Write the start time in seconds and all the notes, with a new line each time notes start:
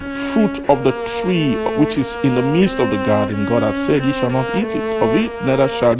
0.00 C#4
0.69 A#3
1.33 A3
1.95 A#3
2.64 C4
3.31 C#4
3.99 C4
4.29 A#3
4.61 A3
5.24 A#3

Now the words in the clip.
fruit of the tree which is in the midst of the garden, God hath said, Ye shall not eat it of it, neither shall